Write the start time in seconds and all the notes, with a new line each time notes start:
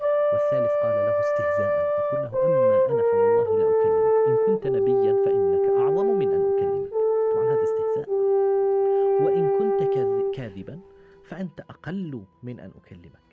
0.00 D5
2.32 C5
2.89 A#4
3.45 A4
4.62 G4
6.91 A4
8.07 G4